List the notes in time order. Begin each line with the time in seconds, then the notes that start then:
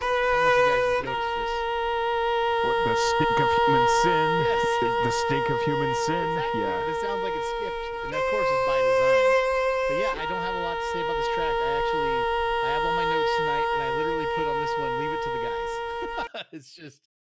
0.01 B4
1.05 A#4
8.12 C5
10.18 A#4